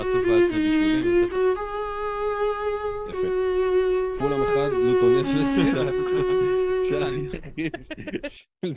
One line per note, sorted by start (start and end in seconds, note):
0.00 0.24 F#4
0.24 0.49 F4
0.49 1.02 D#4
1.02 1.29 F4
1.31 1.55 F#4
1.55 3.12 G#4
3.12 4.18 F#4
4.20 4.71 G#4
4.71 5.22 F#4
5.22 5.75 C#4
5.75 7.33 F#4